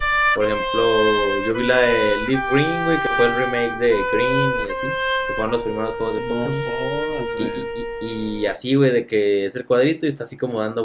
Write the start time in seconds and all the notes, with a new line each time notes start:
0.00 D5
0.40 C5
1.53 B4
2.32 G4
3.90 B4
4.68 C5
5.47 A#4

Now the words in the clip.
Por ejemplo, yo vi la de Leaf Green, güey, que fue el remake de Green y así, que fueron los primeros juegos de No Pokémon. jodas, Y, güey. y, y, y así, güey, de que es el cuadrito y está así como dando